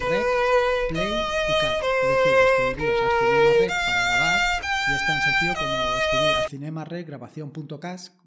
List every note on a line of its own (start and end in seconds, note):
0.00 0.92 B4
0.94 1.81 D#5
1.81 2.74 C5
2.79 3.68 A#4
3.68 4.60 F5
4.62 5.54 G5
5.54 6.47 D#5